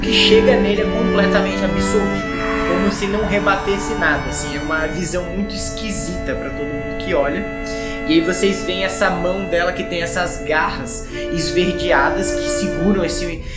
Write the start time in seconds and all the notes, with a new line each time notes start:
0.00 G3 C#4 E4 A4
0.74 F#3 D4 A4 D5
1.46 G3 B4 E5
2.20 A3 C#4 A4
2.93 D3 D4 F#5
5.18 A3 C#4 E5
11.10 D4 F4 D5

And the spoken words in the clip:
que chega nele é completamente absorvido. Como se não rebatesse nada, assim. É uma visão muito esquisita para todo mundo que olha. E aí vocês veem essa mão dela que tem essas garras esverdeadas que seguram esse,